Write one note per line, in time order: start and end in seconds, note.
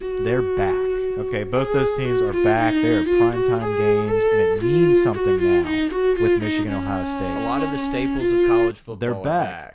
0.01 1.53 F#4
1.53 2.04 G#4
2.04 2.30 F#4
2.33 2.56 F4
2.56 3.05 D#4
3.05 3.31 F4
3.33 3.58 F#4
3.61 4.07 G#4
4.07 4.59 A4
4.61 5.12 F4
5.14 5.38 F#4
5.38 5.64 F4
5.64 5.90 D#4
5.90 6.16 F#4
6.16 6.40 F4
6.40 6.66 D#4
6.66 8.20 C#4
8.20 8.71 F4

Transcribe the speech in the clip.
They're back. Okay, both those teams are back. They are primetime games, and it means something now with Michigan, Ohio State. A lot of the staples of college football They're are back.